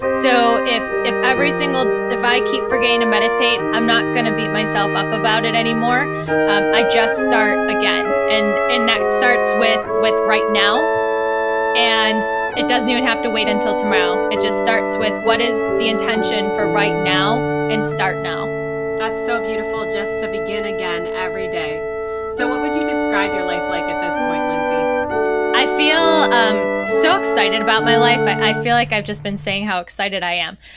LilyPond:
<<
  \new Staff \with { instrumentName = "trumpet" } { \time 4/4 \tempo 4 = 67 dis''2. d''4 | dis''2. g''4 | gis''4 e''4 dis''4 cis''4 | a''2 fis''2 |
e''2 fis''2 | e''1~ | e''4 fis''2 g''4 | fis''4 e''2 fis''4 | }
  \new Staff \with { instrumentName = "horn" } { \time 4/4 c''4 ais'2.~ | ais'2. dis''4~ | dis''4 cis''4 c''4 cis''4~ | cis''2 a'4 b'4~ |
b'4 a'2.~ | a'1~ | a'2. b'4 | fis'4 b'4 a'2 | }
  \new Staff \with { instrumentName = "trombone" } { \time 4/4 g'2. f'4 | g'2. ais'4 | gis'2 fis'4 e'4~ | e'2 d'2~ |
d'4 cis'4 d'2 | cis'1~ | cis'4 d'2.~ | d'2 cis'4 a4 | }
  \new Staff \with { instrumentName = "tuba" } { \time 4/4 c'4 g8 f8 g8 gis8 ais4 | dis2. dis'8 cis'8 | c'4 cis'4 gis4 a4~ | a2 d'8 cis'8 b8 a8 |
g4 a8 g8 fis8 e8 d4 | a1~ | a4 d'4 cis'4 b4 | a4 g4 a4 d4 | }
>>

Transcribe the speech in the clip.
So if if every single if I keep forgetting to meditate, I'm not going to beat myself up about it anymore. Um, I just start again, and and that starts with with right now, and it doesn't even have to wait until tomorrow. It just starts with what is the intention for right now and start now. That's so beautiful just to begin again every day. So, what would you describe your life like at this point, Lindsay? I feel um, so excited about my life. I, I feel like I've just been saying how excited I am,